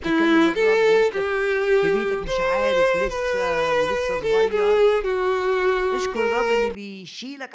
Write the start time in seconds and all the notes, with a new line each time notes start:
0.04 E4
0.55 A4
1.12 G4
2.26 C5
3.09 B4
4.22 A4
4.51 G#4
5.04 F#4
6.14 A#4